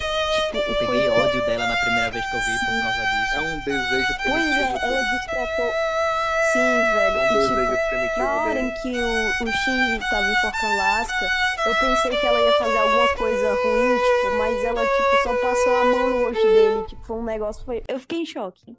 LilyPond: \new Staff \with { instrumentName = "violin" } { \time 4/4 \tempo 4 = 114 dis''4 d''2 f''4 | g''2. fis''4 | g''4 fis''4 e''2~ | e''1~ |
e''4 fis''4 g''4 fis''4 | a''4 fis''4 e''4 d''4 | cis''4 b'2. | cis''4 b'2 a'4 | }